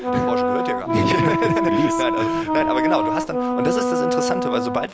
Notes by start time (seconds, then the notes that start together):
0.00 B3
0.82 E4
2.43 D#4
3.28 B3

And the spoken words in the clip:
Und der Porsche gehört dir gar nicht. nein, also, nein, aber genau, du hast dann, und das ist das Interessante, weil sobald